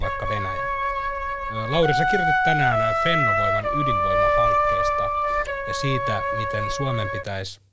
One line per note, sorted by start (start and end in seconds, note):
0.01 1.81 C#5
1.81 2.71 F#5
2.71 3.62 E5
3.63 5.45 D5
5.46 7.24 C#5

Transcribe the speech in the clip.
vaikka Venäjä. Lauri, sä kirjoitit tänään Fennovoiman ydinvoimahankkeesta ja siitä, miten Suomen pitäisi